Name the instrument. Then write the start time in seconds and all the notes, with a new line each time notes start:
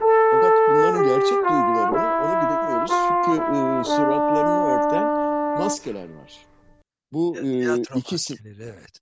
trombone
0.00 A4
0.95 G4
1.43 F4
1.93 E4
2.89 F4
3.37 E4
3.86 D4